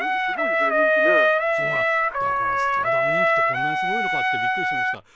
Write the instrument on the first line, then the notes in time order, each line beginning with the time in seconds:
trumpet
0.00 F#5
0.37 E5
0.71 D#5
1.39 E5
2.13 C#5
2.84 E5
3.54 F#5